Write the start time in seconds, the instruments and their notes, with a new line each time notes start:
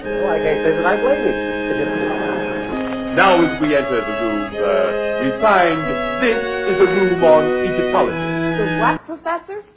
0.00 tuba G#3, cello D#4, clarinet C5, violin G#5
2.69 tuba C4, cello G#4, clarinet D#5
3.17 violin F#5
3.58 tuba C#4, clarinet C#5, violin E5
4.50 tuba G#3, clarinet C5, violin D#5
5.38 tuba C#4, clarinet C#5, violin E5
5.83 tuba B3
6.27 tuba A#3, cello F#4, violin F#5
7.18 tuba B3, clarinet B4, violin D#5
8.08 tuba E3, cello E4, violin G#5
8.52 cello D#4